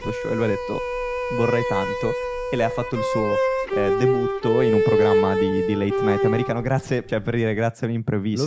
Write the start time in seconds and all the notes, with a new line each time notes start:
0.00 B4
2.94 C5
3.69 G4
4.41 A4
5.87 G4